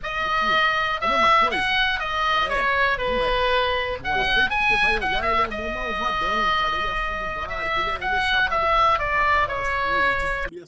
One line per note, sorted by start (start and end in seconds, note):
0.03 1.00 D#5
1.00 1.50 E5
1.50 1.99 F#5
1.99 2.49 D#5
2.49 2.98 C#5
2.98 3.98 B4
4.03 4.50 F#5
4.50 5.00 G#5
5.00 5.21 F#5
5.21 5.46 E5
5.50 7.48 D#5
7.48 7.98 E5
8.00 8.50 F#5
8.50 8.98 E5
8.98 9.47 D5
9.47 10.47 C#5